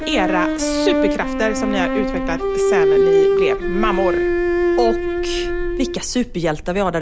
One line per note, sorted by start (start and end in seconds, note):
0.00 0.59 D#4
0.59 1.19 D4
1.20 2.38 C4
2.38 3.58 G4
3.59 5.99 F4